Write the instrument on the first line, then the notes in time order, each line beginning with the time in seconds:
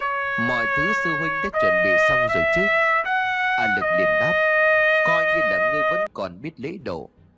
trumpet
0.00 C#5
1.53 D#5
2.28 E5
3.04 F#5
3.80 D#5